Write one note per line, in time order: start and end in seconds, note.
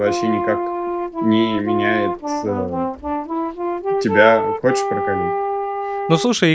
0.00 1.09 F4
1.10 1.62 E4
1.62 2.16 F4
2.19 2.45 D4
2.45 2.69 B3
2.69 2.96 C4
3.00 3.26 D4
3.26 3.53 E4
3.53 3.81 F4
3.81 4.05 G4
4.05 4.60 A4
4.64 6.27 G4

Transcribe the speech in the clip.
вообще никак не меняет э, тебя. Хочешь, проколи. Ну, слушай,